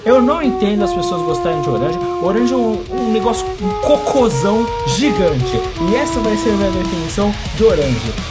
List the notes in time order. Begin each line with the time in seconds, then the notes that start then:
0.00 G#4
0.37 F#4
0.71 F4
2.85 F#4
3.56 G#4
4.29 A#4
4.99 G#4
5.36 F#4
5.72 E4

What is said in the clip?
Eu não entendo as pessoas gostarem de Orange. Orange é um, um negócio, um cocôzão gigante. E essa vai ser a minha definição de Orange.